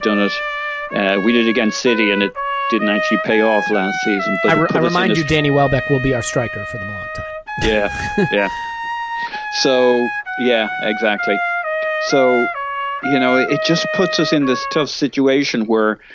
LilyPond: \new Staff \with { instrumentName = "trumpet" } { \time 4/4 \tempo 4 = 129 d''2 cis''2 | b'4 cis''4 dis''4 gis''4 | fis''4 e''4 dis''2~ | dis''1 |
gis''2 ais''2 | gis''2 fis''2 | f''4 dis''4 f''4 cis''4 | f''4 dis''2 cis''4 | }